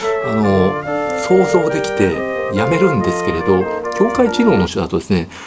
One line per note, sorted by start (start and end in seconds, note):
0.00 0.42 A3
0.00 0.21 A4
0.00 0.42 C#5
0.00 0.42 E5
0.21 0.43 G4
0.42 0.84 D3
0.42 0.85 F4
0.42 0.84 A4
0.42 0.82 D5
0.82 1.05 D4
0.82 1.29 A4
0.82 2.12 D5
0.82 1.67 F5
1.07 1.25 C4
1.25 1.46 A#3
1.25 2.14 A#4
1.47 1.68 A3
1.68 2.12 G3
1.68 2.11 G5
2.11 2.33 C4
2.11 2.56 G4
2.11 2.97 C5
2.11 2.54 D#5
2.35 2.55 A#3
2.55 2.98 A3
2.55 3.62 F4
2.55 2.98 F5
2.97 3.41 F3
2.97 3.37 A4
2.97 3.39 D#5
3.37 4.44 A#3
3.37 3.59 A#4
3.37 3.60 D5
3.60 3.83 D#4
3.60 3.82 A4
3.60 3.81 C5
3.82 4.23 F4
3.82 4.25 A#4
3.82 4.26 D5
4.23 4.66 D4
4.23 4.67 F4
4.23 4.67 A#4
4.44 4.65 G#3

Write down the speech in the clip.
あの想像できてやめるんですけれど境界知能の人だとですね